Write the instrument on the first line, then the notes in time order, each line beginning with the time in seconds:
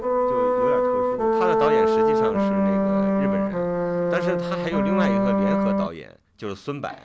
bassoon
0.00 B3
1.17 A3
2.33 G3
3.51 F3
4.71 G3